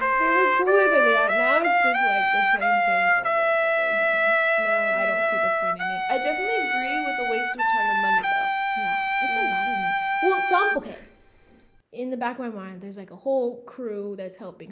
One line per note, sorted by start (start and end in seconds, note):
0.00 0.65 C5
0.66 1.28 D5
1.28 1.60 E5
1.63 1.94 F5
1.94 2.58 G5
2.60 3.23 F5
3.23 5.78 E5
5.78 7.56 F#5
7.57 8.22 A5
8.23 10.81 G5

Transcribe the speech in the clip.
They were cooler than they are. Now it's just like the same thing over and over again. No, I don't Yeah. see the point in it. I definitely agree with the waste of time and money though. Yeah, it's Like- a lot of money. Well, some okay. In the back of my mind, there's like a whole crew that's helping.